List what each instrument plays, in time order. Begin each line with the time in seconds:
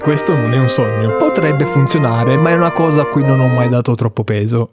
0.00 tuba D#4, trombone G4, horn A#4, trumpet D#5
0.26 tuba D4
0.52 tuba C4, horn C5
0.79 tuba A#3
1.04 tuba A3, trombone C4, trumpet F5
1.32 tuba G3
1.59 tuba F3, trombone F4, horn A#4
1.88 horn A4, trumpet D#5
2.11 tuba A#3, horn A#4, trumpet D5
3.18 tuba C4, trombone D#4, trumpet D#5
3.47 horn A4